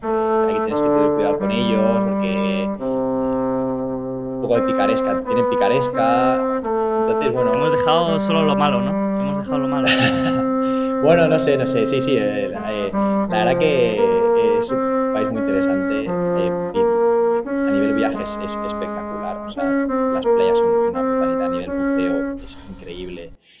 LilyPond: \new Staff \with { instrumentName = "bassoon" } { \time 4/4 \tempo 4 = 86 a4 d4 g2 | c2~ c8 c'4 b8~ | b8 c'4 a4 b4 g8~ | g4. c'2~ c'8~ |
c'2 gis8 g8 f4 | ais4 c'4 cis'4 f4 | ais4 cis'4 gis2 | cis'8 c'8 ais4 c'4 cis'4 | }